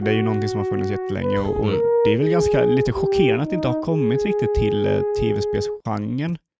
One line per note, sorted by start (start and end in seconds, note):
0.01 1.20 F#4
1.20 1.44 B4
1.45 1.69 G#4
1.69 2.18 A#4
2.18 2.90 G#4
2.92 3.40 G4
3.41 3.86 D#4
3.86 5.80 G#4